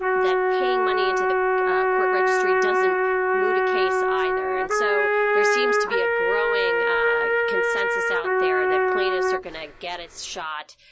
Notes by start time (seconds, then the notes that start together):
0.00 F#4
4.70 G#4
5.91 A#4
8.24 F#4